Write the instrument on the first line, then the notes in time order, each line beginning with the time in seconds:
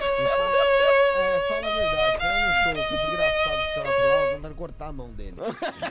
violin
0.00 C#5
1.62 D#5
2.19 F5
2.74 D#5
3.84 C#5